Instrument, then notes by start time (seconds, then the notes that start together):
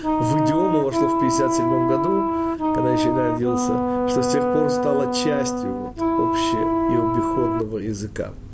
saxophone
0.00 D#4
0.87 E4
2.55 D#4
3.39 B3
5.93 E4